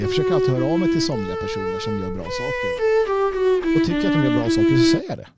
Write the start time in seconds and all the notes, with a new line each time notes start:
0.01 F#4
0.55 E4
1.11 A4
2.25 B4
2.78 A4
3.06 G4
3.32 F#4
3.63 E4
3.88 D4
4.45 E4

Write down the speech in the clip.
Jag försöker alltid höra av mig till somliga personer som gör bra saker. Och, och tycker att de gör bra saker så säger jag det.